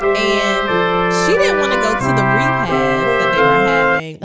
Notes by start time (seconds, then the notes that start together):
0.00 G3 G4 C5 E5
0.67 F3 A4 D5
1.33 G3 G4 B4
1.70 F4
1.99 C3 E4 G4 C5
2.67 C4 G4 C5 E5
3.02 A#3
3.34 A3 C4 F5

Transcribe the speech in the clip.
And she didn't want to go to the repast that they were having, Mm-hmm.